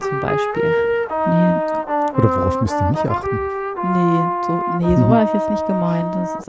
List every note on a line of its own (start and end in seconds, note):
0.00 0.27 G4
0.27 0.54 G#4
0.54 1.07 A#4
1.09 1.87 D#4
1.87 2.13 D4
2.13 2.66 C4
2.67 2.93 D4
2.93 3.07 D#4
3.08 3.21 F4
3.22 3.75 G4
3.76 4.82 F4
4.82 6.42 D#4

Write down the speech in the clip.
zum Beispiel? Nee, Oder worauf müsst ihr nicht achten? Nee, so, nee, so Mhm. war ich jetzt nicht gemeint. Das ist